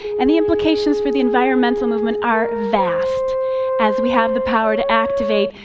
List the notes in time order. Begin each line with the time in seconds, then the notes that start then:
0.00 G#4
2.30 A#4
2.76 C5
4.61 C#5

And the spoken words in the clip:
And the implications for the environmental movement are vast as we have the power to activate